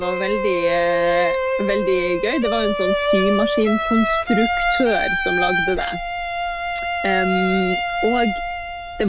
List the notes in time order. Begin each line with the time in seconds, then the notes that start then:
0.00 C5
2.42 D5
3.65 E5
4.26 F5
4.85 G5
5.77 F5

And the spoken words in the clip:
var veldig, eh, veldig gøy. Det var jo en sånn symaskinkonstruktør som lagde det. Um, og det